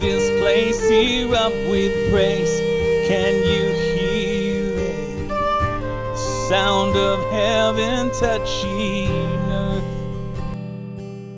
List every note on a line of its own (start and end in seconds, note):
0.00 0.79 A#4
0.79 1.05 A4
1.07 5.28 A#4
5.28 5.80 D5
5.80 10.54 C5